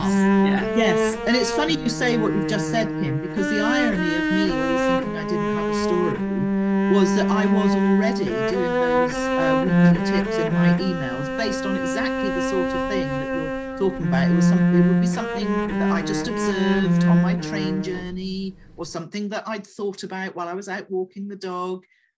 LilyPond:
\new Staff \with { instrumentName = "cello" } { \time 4/4 \tempo 4 = 107 g4 a4 ais4 dis4~ | dis2 d'4 dis'4 | c'4 gis2 g4~ | g2~ g8. a8 b8.~ |
b16 c'4 f8 g8 a8 f8 c'8.~ | c'1~ | c'4 f2 ais8 gis8 | g8 dis8 gis8 g8 f4 dis4 | }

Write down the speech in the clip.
pub. Yeah. Yes. And it's funny you say what you've just said, Kim, because the irony of me always thinking I didn't have a story was that I was already doing those uh, weekly tips in my emails based on exactly the sort of thing that you're talking about. It was some, it would be something that I just observed on my train journey or something that I'd thought about while I was out walking the dog